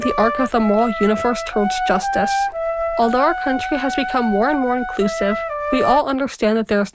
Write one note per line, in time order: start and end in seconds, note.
0.00 0.49 D5
0.51 1.50 E5
1.50 2.00 F#5
2.01 2.51 G5
2.51 3.00 E5
3.00 4.99 F#5
4.99 5.49 E5
5.49 5.99 D5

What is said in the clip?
the arc of the moral universe towards justice. Although our country has become more and more inclusive, we all understand that there is